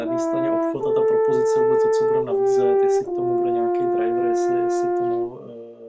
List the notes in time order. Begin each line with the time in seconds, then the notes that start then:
0.00 E4
0.79 A4
2.28 G4
3.06 F4